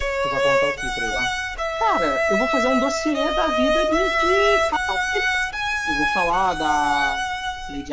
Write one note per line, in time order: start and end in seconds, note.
0.00 0.77 C#5
0.77 1.56 F#5
1.58 3.14 E5
3.14 3.92 D#5
3.92 4.71 E5
4.73 5.52 F#5
5.52 6.31 G#5
6.32 7.89 F#5